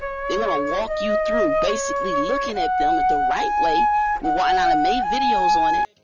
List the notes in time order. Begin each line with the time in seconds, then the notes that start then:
0.00 C#5
0.86 D#5
1.67 C#5
2.53 F#5
3.34 G#5
4.21 F#5
5.02 G#5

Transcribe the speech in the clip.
They're gonna walk you through basically looking at them the right way. Well, I made videos on it.